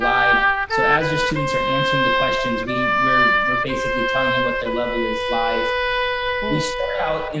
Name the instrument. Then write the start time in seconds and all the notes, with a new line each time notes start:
oboe
0.00 G4
0.69 A4
0.99 B4
1.34 C5
2.66 D5
3.68 C5
4.64 B4